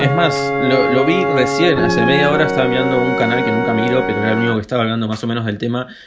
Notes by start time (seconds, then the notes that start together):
0.00 C#3 C#4 G#4 F5
1.75 F3 G#5
2.29 F#3 A#4 F#5